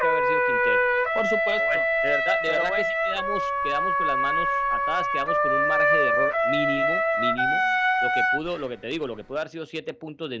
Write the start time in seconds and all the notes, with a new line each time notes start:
0.00 B4
1.05 E5
3.16 C#5
5.27 D5
6.32 E5
7.37 F#5